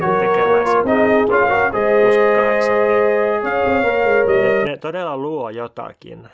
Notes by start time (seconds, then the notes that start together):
0.00 F#3 F#4 A#4 C#5
0.44 A#3
0.64 F4
0.83 C4 D#4 G#4 D#5
1.28 C#4 F4 F5
1.49 F#4 A#4
1.72 G#3 G#4 C5 D#5
3.40 C#4 C#5 F5
3.66 C4
3.83 A#3 A#4
4.04 G#3
4.26 G3 D#5